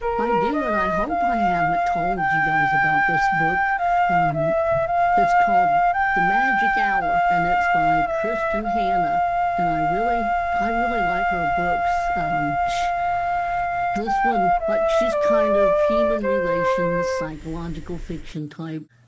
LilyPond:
\new Staff \with { instrumentName = "flute" } { \time 4/4 \tempo 4 = 111 ais'4 dis''4 f''2 | g''2. f''4 | e''4 f''2 g''4~ | g''4 f''2 e''4 |
f''1~ | f''1~ | f''2 g''8 f''8 e''4 | d''2 c''2 | }